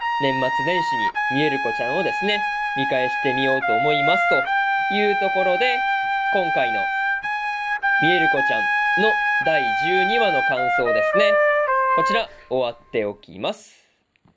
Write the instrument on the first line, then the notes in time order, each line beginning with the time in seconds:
trumpet
0.00 A#5
1.14 G#5
3.61 F5
4.45 G5
7.22 G#5
7.82 G5
8.35 G#5
9.44 G5
10.56 F5
10.85 D#5
11.12 D5
11.67 C5